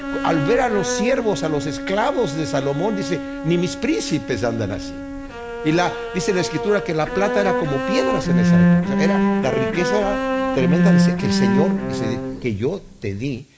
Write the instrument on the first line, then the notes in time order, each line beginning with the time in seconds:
cello
0.00 C#4
0.60 B3
1.18 C#4
5.29 A#3
7.08 B3
7.64 C4
8.24 F3
8.84 G3
9.44 A3
9.75 B3
10.01 C4
10.58 F3
11.18 G3
11.76 C3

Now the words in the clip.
al ver a los siervos, a los esclavos de Salomón, dice, ni mis príncipes andan así. Y la, dice la escritura que la plata era como piedras en esa época. era la riqueza tremenda, dice que el Señor, dice que yo te di,